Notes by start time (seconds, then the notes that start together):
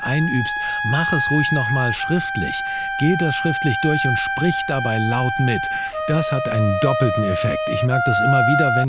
0.00 G#5
1.98 G5
5.92 D#5
7.88 F5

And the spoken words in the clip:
einübst, mach es ruhig nochmal schriftlich, geh das schriftlich durch und sprich dabei laut mit. Das hat einen doppelten Effekt. Ich merke das immer wieder, wenn